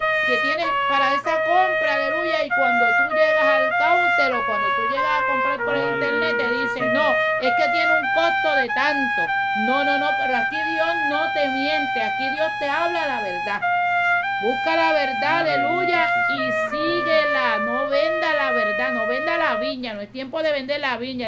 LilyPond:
\new Staff \with { instrumentName = "trumpet" } { \time 4/4 \tempo 4 = 97 dis''4 cis''4 dis''2 | f''4 dis''4 f''4 cis''4 | c''4 ais'2 dis''4 | f''4 g''4 gis''4 g''4~ |
g''4 gis''4 g''2 | gis''2 f''4 g''4~ | g''4 f''4. dis''8 d''4~ | d''4 dis''2. | }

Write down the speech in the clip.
que tienes para esa compra, aleluya, y cuando tú llegas al counter o cuando tú llegas a comprar por el Aleluya, internet te sí, Señor. no, es que tiene un costo de tanto. No, no, no, pero aquí Dios no te miente, aquí Dios te habla la verdad. Busca la verdad, Aleluya, aleluya, sí, y Señor, síguela. No venda la verdad, no venda la viña. No es tiempo de vender la viña.